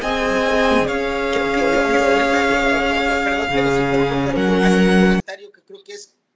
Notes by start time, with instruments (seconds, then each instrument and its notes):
0.00 cello C4, viola G#4, violin D#5 G#5
0.86 cello C#4, violin C#5 F5
3.49 cello C#3, viola C#4, violin G#4
4.34 cello F#3, violin A#4 F#5